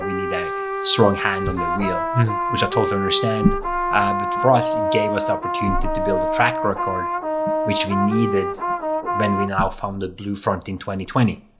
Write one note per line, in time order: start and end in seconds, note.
0.00 1.56 G4
1.56 1.79 F4
1.81 2.26 E4
2.27 2.70 F4
2.70 3.61 G4
3.63 4.51 F4
4.51 5.41 D#4
5.41 5.83 F4
5.83 6.73 D#4
6.77 7.22 F4
7.22 7.89 D#4
7.89 8.10 F4
8.10 8.55 G4
8.60 8.80 F4
8.80 9.03 D#4
9.05 9.48 F4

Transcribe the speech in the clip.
We need a strong hand on the wheel which I totally understand. Uh, but for us it gave us the opportunity to build a track record which we needed when we now founded Blue Front in 2020